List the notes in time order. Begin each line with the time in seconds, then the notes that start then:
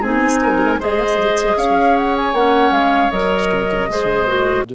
0.00 C4 D#4 G#4 G#5
0.42 A#4
0.78 G#3 G#4 C5 D#5
1.56 C#4 C#5 F5
1.96 F#5
2.16 G#5
2.33 A#3 C#4 F#5
2.70 G#3 F5
3.10 F#3 A#4 D#5
3.88 G#3 G#4 C5
4.27 F#4